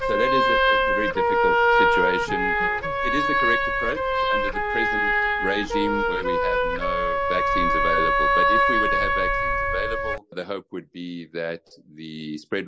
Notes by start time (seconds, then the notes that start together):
0.00 C5
1.15 A#4
2.27 G#4
2.81 C#5
3.95 C5
4.53 G#4
5.69 A#4
6.23 B4
6.79 C#5